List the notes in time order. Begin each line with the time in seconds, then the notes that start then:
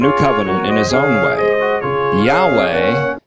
0.00 C#4 F4 G#4 C#5
0.44 F#3 F#4 A#4
0.67 C5 D#5
0.88 C#3 G#4 C#5 F5
1.35 G#3 C5 D#5
1.60 F#4
1.80 C#3 F4 G#4 C#5
2.24 C#4 G#4 C#5 F5
2.49 C4
2.70 A#3 C#4 F#5